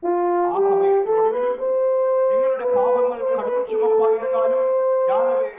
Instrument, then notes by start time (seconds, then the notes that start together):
horn
0.03 F4
0.54 G4
1.05 A4
1.31 B4
1.58 C5
2.61 B4
3.19 C5
3.40 B4
3.68 A4
4.19 C5